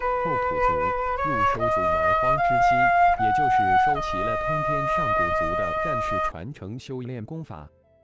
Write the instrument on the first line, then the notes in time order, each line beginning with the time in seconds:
flute
0.00 B4
1.17 C#5
1.58 D#5
2.37 F5
3.16 F#5
3.94 D#5